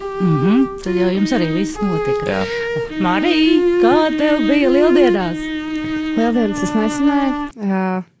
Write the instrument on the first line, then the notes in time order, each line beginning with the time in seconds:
viola
0.00 G4
0.85 F4
1.15 D#4
1.74 G#4
2.31 A#4
2.90 D#4
3.45 F4
4.04 D#4
4.60 F4
5.18 D#4
6.34 D4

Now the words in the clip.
Mm -hmm, tad jau jums arī viss notika. Jā. Marija, kā tev bija lieldienās? Lieldienas es nesvinēju. Uh,